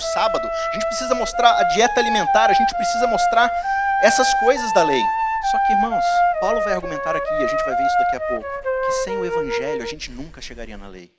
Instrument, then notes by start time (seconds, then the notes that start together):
flute
0.00 E5
1.32 F5
1.81 G#5
2.25 G5
2.71 F5
3.62 G5
4.54 A5
5.42 G5
5.89 F5
6.33 D#5
6.81 C#5
7.25 D#5
7.70 F5
8.17 D#5
8.40 C#5
8.63 C5
9.07 A#4